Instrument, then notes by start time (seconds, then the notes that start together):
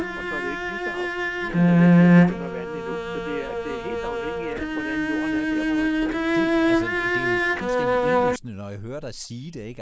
cello
0.00 F4
1.53 F3
2.29 A#3
4.58 D#4
6.12 E4
6.81 F4
7.59 B3